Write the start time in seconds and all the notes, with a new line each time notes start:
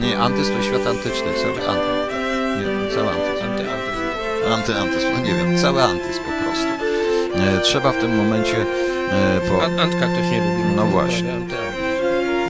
0.00 G3 D4 G4 B4
1.03 A3 C4 C5
1.31 F#4
1.56 B3 D4 G4 D5
2.06 C4 E5
2.62 G3 B3 D5
2.87 A3 C4
3.10 B3 D4
3.39 G3 B3
3.64 C4 E5
3.94 B3 E4
4.14 A3 A4 C5
4.41 F5
4.69 C4 E4 G5
5.20 F3 F4 A5
5.46 G5
5.75 F4 A5
5.99 E4
6.26 D4 E4 E5
6.53 C#4
6.78 D4 F4 A4
7.03 C4
7.29 A#3 D5 G5
7.79 E4 C5
8.32 A3 F4 F5
8.61 A#3 G5
8.86 C4
9.12 E4
9.39 F3 F4 A5
11.46 A#3 C#5 G5
11.72 C4 E4 C5
11.96 C#4 F4 F5
12.25 A#4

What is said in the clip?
Nie, antyzm to świat antyczny, cały tak, antyzm. Dobrze. Nie, no, cały antyzm. Antyantyzm to co to jest? Antyantyzm, no nie wiem, cały antyzm po prostu. E, trzeba w tym momencie... E, po... Antka ktoś nie lubi, no, no właśnie. Antyantyzm.